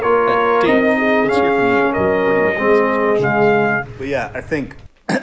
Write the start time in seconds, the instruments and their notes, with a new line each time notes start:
0.00 tuba A#3, trombone F4, horn A#4, trumpet C#5
0.65 tuba C4, trombone D#4, trumpet D#5
0.97 horn G#4
1.27 trombone C#4, trumpet F5
1.33 tuba C#4
1.92 tuba F#3, horn A#4, trumpet D#5
2.56 tuba G#3, trombone C4, horn G#4
3.18 tuba C#3, trombone G#3, trumpet F5